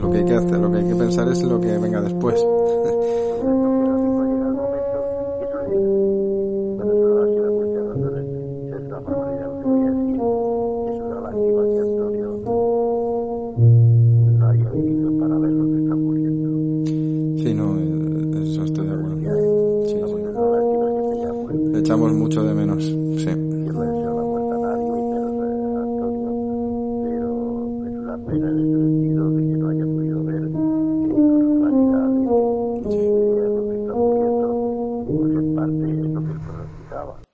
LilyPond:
\new Staff \with { instrumentName = "tuba" } { \time 4/4 \tempo 4 = 53 f2 ais4 c'4 | cis'4 g4 gis4 cis4 | cis'8 c'8 ais4 gis4 ais4 | ais,4 dis2.~ |
dis4 gis4 ais4 dis4~ | dis4 ais2.~ | ais4 dis2 dis'8 d'8 | c'8 ais8 gis4 ais4 dis4 | }